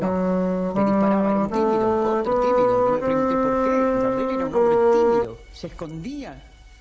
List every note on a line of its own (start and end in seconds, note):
0.00 0.73 F#3
0.73 1.48 G3
1.50 2.24 A3
2.24 2.99 B3
3.00 4.50 C4
4.52 5.25 A#3